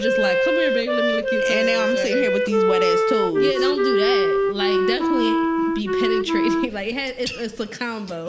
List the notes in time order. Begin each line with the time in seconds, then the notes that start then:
0.00 C5
0.86 D5
1.23 C5
2.08 B4
2.49 A4
3.32 G4
3.52 F#4
3.75 G4
4.55 F#4
4.97 E4
5.84 F#4
6.25 E4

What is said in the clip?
just like come here, baby, let me lick your toes. And now I'm or- sitting here with these wet ass toes. Yeah, don't do that. Like definitely be penetrating. Like it has, it's, it's a combo.